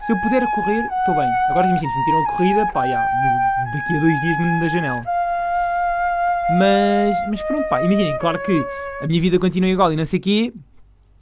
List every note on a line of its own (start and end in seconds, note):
0.00 0.88 G#5
0.88 1.80 F#5
1.83 2.25 A#5
2.25 2.71 G#5
2.73 3.64 G5
3.64 5.02 G#5
5.05 7.32 F5
7.32 8.19 D#5
8.19 9.10 C#5